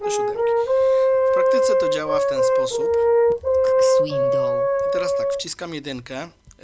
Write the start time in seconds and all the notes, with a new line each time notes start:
0.00 G#4
0.35 A#4
0.66 C5
2.05 C#5
2.35 C5
2.71 A#4
3.43 C5
4.08 C#5